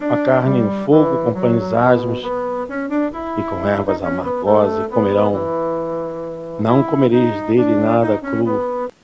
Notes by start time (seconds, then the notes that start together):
0.00 D4
0.44 G3
0.90 E3
1.34 F#3
1.79 B2
2.22 B3
2.68 C#4
2.89 D4
3.12 E4
3.86 D#4
4.02 C#4
4.22 B3
4.44 A3
4.90 B3
5.31 E3
6.65 E4
7.10 D#4
7.56 D4
8.01 D#4
8.22 C#4
8.44 B3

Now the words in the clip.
a carne no fogo, com pães asmos e com ervas amargosas, e comerão. Não comereis dele nada cru,